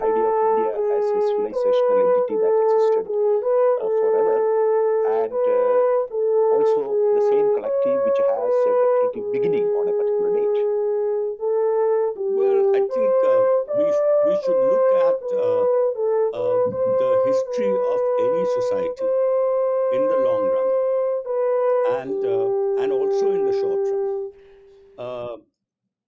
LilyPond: \new Staff \with { instrumentName = "horn" } { \time 4/4 \tempo 4 = 79 a'4 gis'4 b'4 a'4 | gis'8 b'8 a'2 b'4 | a'4 gis'4 cis''4 b'4 | gis'2. a'4 |
g'4 c''4 d''4 c''4 | b'4 a'8 b'8 c''4 b'4~ | b'4 c''2. | b'4 g'2. | }